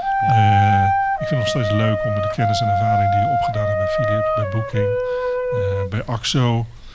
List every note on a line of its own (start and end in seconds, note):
0.00 1.17 G5
1.17 2.34 D#5
2.37 3.53 F5
3.53 4.41 D#5
4.41 4.71 C#5
4.73 5.90 B4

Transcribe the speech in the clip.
Eh, ik vind het nog steeds leuk om met de kennis en ervaring die je opgedaan hebt bij Philips, bij Booking, eh, bij AXO.